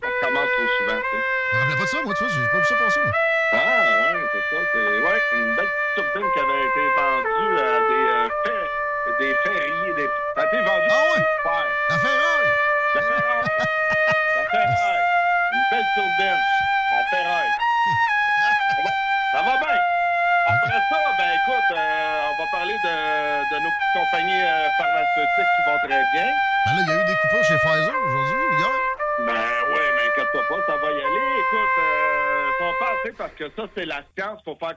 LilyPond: \new Staff \with { instrumentName = "trumpet" } { \time 4/4 \tempo 4 = 58 b'4 c''4 d''4 e''4 | d''2 c''4 a'4 | d''2 dis''4 d''4~ | d''4 dis''4 f''4 g''4~ |
g''8 gis''8 ais''8 gis''8 g''4 f''4 | g''4 gis''2 g''4 | f''4 g''4 dis''4 c''4 | d''2 c''2 | }